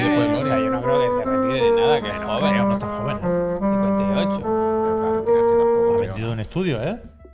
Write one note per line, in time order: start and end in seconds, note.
0.00 0.39 D4
0.39 0.79 C4
0.81 1.21 B3
1.23 1.58 C4
1.58 1.98 A#3
2.00 2.39 G#3
2.39 2.79 G3
2.79 3.19 G#3
3.21 3.59 F3
3.59 4.39 G3
4.42 5.22 A3
5.24 6.04 A#3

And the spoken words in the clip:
después O gloria. sea, yo no creo que se retire ni nada, que es no joven. creo. no es tan joven, ¿eh? 58. Pero para retirarse tampoco. Ha creo, vendido ¿no? un estudio, ¿eh?